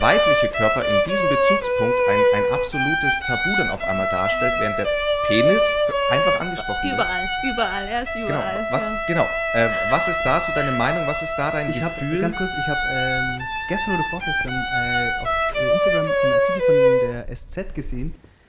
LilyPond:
\new Staff \with { instrumentName = "violin" } { \time 4/4 \tempo 4 = 112 d''4 e''8 d''8 cis''4 b'4~ | b'4 g''4 fis''4 e''4~ | e''4 d''2 cis''4 | fis''2. e''4~ |
e''1~ | e''2. fis''4~ | fis''4 a''4. g''8 fis''4~ | fis''8 e''8 d''4 cis''4 b'4 | }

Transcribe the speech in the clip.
weibliche Körper in diesem Bezugspunkt ein, ein absolutes Tabu dann auf einmal darstellt, während der Penis einfach angesprochen wird. Überall, überall, er ist Genau, überall. was, ja. genau. Äh, was ist da so deine Meinung? Was ist da dein Ich habe Gefühl? ganz kurz, ich habe ähm, gestern oder vorgestern äh, auf äh, Instagram einen Artikel von der SZ gesehen,